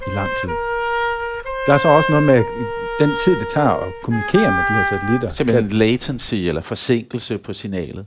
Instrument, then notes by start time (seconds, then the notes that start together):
oboe
0.00 C5
0.46 A#4
1.44 C5
2.37 A#4
4.10 G#4
4.33 G4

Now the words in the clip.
i lang tid. Der er så også noget med den tid, det tager at kommunikere med de her satellitter. Simpelthen kan, latency eller forsinkelse på signalet.